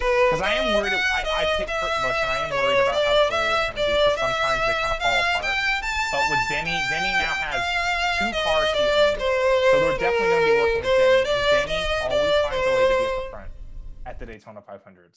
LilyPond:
\new Staff \with { instrumentName = "violin" } { \time 4/4 \tempo 4 = 144 b'4 dis''4 fis''4 dis''4 | e''2 cis''4 d''4 | e''4 d''4 e''2 | f''4 g''4 a''2 |
g''2 f''2 | dis''4 d''4 c''2 | ais'2 c''4 d''4 | dis''4 d''4 c''2 | }